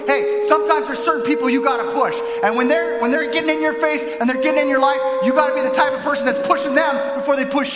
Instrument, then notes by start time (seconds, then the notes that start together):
horn
0.00 G#4
0.88 A#4
4.31 C5
6.03 C#5